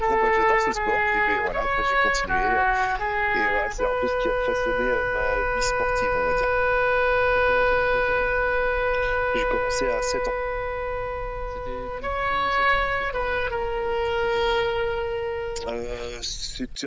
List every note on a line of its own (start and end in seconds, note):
0.00 0.74 A4
0.74 1.49 G#4
1.52 2.27 C#5
2.27 2.99 F#4
2.99 3.74 G#4
3.78 12.02 B4
12.02 13.13 C#5
13.13 13.50 B4
13.50 15.75 A#4